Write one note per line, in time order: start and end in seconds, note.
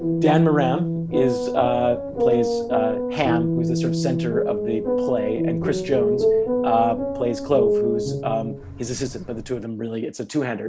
0.00 1.07 E3
1.12 1.60 B3
1.60 2.13 C#4
2.16 2.69 A#3
2.69 3.22 B3
3.23 4.30 E3
4.30 4.83 G#3
4.84 5.35 B3
5.35 5.62 E3
5.63 5.90 F#3
5.91 6.17 G#3
6.19 6.46 A3
6.46 6.97 B3
6.97 7.50 C#4
7.52 8.05 G#3
8.05 8.58 C#3